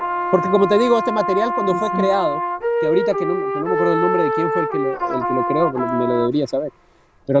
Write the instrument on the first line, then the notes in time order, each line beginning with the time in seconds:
trombone
0.00 F4
2.61 A#4
3.11 G4
3.65 A4
4.70 G4
5.00 F4
5.09 E4
5.20 F4
5.78 E4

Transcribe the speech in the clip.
Porque como te digo, este material cuando fue creado, que ahorita que no, que no, me acuerdo el nombre de quién fue el que lo, el que lo creó, me lo debería saber, pero